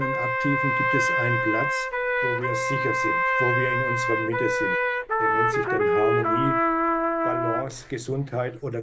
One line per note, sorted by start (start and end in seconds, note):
0.00 1.91 C5
1.91 2.39 B4
2.42 4.32 C5
4.32 5.04 B4
5.09 5.53 A4
5.53 5.65 G#4
5.66 5.78 F#4
5.79 6.24 G#4
6.24 7.68 E4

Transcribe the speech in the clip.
und Aktiven gibt es einen Platz, wo wir sicher sind, wo wir in unserer Mitte sind. Der nennt sich dann Harmonie, Balance, Gesundheit oder